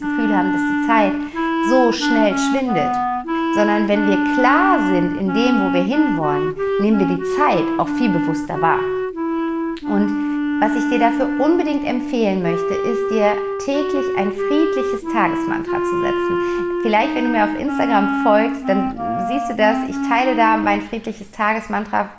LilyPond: \new Staff \with { instrumentName = "clarinet" } { \time 4/4 \tempo 4 = 92 d'2 e'4 d'8 cis'8 | b4 e'4 d'2 | cis'4 d'8 fis'8 g'8 cis'8 fis'8 e'8 | d'4 fis'4 e'4 d'4~ |
d'2. g'4~ | g'4 fis'4 g'4 e'4 | f'2 dis'4 cis'4~ | cis'8 c'8 ais4 c'8 cis'8 dis'4 | }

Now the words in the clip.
Gefühl haben, dass die Zeit so schnell schwindet. Sondern wenn wir klar sind in dem, wo wir hinwollen, nehmen wir die Zeit auch viel bewusster wahr. Und was ich dir dafür unbedingt empfehlen möchte, ist dir täglich ein friedliches Tagesmantra zu setzen. Vielleicht, wenn du mir auf Instagram folgst, dann siehst du das. Ich teile da mein friedliches Tagesmantra